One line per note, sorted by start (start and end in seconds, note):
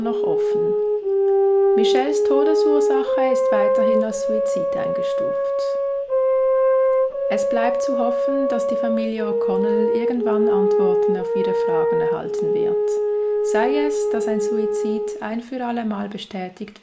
0.00 1.02 G#4
1.02 2.03 G4
2.03 3.05 G#4
3.05 4.06 C5
4.08 6.08 C#5
6.08 7.10 C5
7.11 9.14 C#5
9.16 10.17 A#4
10.17 11.18 G#4
11.18 12.20 A#4
12.20 15.25 G#4